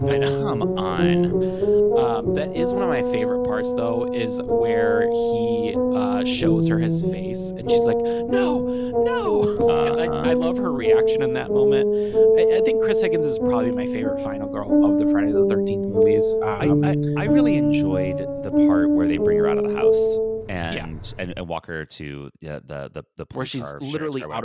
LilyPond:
\new Staff \with { instrumentName = "tuba" } { \time 4/4 \tempo 4 = 94 cis4 fis8 f8 fis8 gis8 ais8 fis8 | b2. ais4~ | ais4 b4 e4 fis4 | ais4 b4 ais8 gis8 ais4 |
b4 a4 gis4 a4~ | a4 b4 cis'4 d'4 | g4 a4 d4 d'4 | cis'4 d'4 gis4 a4 | }